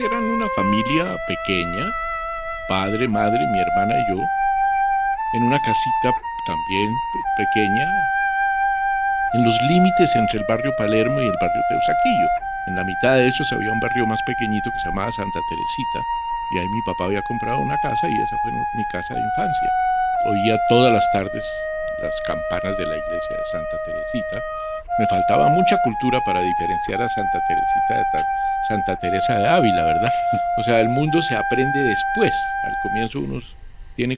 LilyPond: \new Staff \with { instrumentName = "flute" } { \time 4/4 \tempo 4 = 58 c''4 e''2 f''4 | g''4 a''4 ais''4 g''4~ | g''4 f''4 dis''4 f''4 | g''2~ g''8 ais''4.~ |
ais''8 gis''2 fis''4 f''8~ | f''8 dis''2.~ dis''8 | f''4 gis''4 g''2 | f''2 g''2 | }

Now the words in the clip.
eran una familia pequeña, padre, madre, mi hermana y yo, en una casita también pe- pequeña, en los límites entre el barrio Palermo y el barrio Teusaquillo. En la mitad de esos había un barrio más pequeñito que se llamaba Santa Teresita, y ahí mi papá había comprado una casa y esa fue mi casa de infancia. Oía todas las tardes las campanas de la iglesia de Santa Teresita. Me faltaba mucha cultura para diferenciar a Santa Teresita de ta- Santa Teresa de Ávila, ¿verdad? O sea, el mundo se aprende después. Al comienzo uno tiene